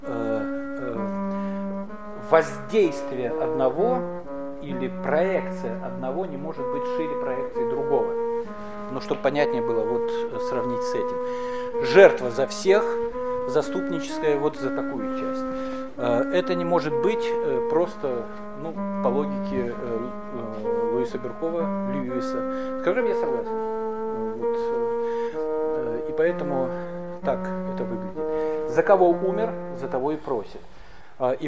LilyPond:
\new Staff \with { instrumentName = "bassoon" } { \time 4/4 \tempo 4 = 64 cis'4 g4 gis4 cis8 dis8 | f8 cis8 fis2 b4 | ais4 gis4 ais4 b4~ | b8 ais8 gis8 ais8 b8 cis'8 dis'8 cis'8 |
c'4 cis'8 c'8 ais4 gis4 | g4 gis4 ais8 gis8 g8 c'8~ | c'8 ais8 a4 ais4 dis4 | f4 fis4 dis4 f4 | }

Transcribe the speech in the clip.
э, э, воздействие одного или проекция одного не может быть шире проекции другого. Но чтобы понятнее было, вот э, сравнить с этим. Жертва за всех– заступническое вот за такую часть. Э, это не может быть э, просто, ну, по логике э, Луиса Беркова, Льюиса, с которым я согласен. Вот. И поэтому так это выглядит. За кого умер, за того и просит. И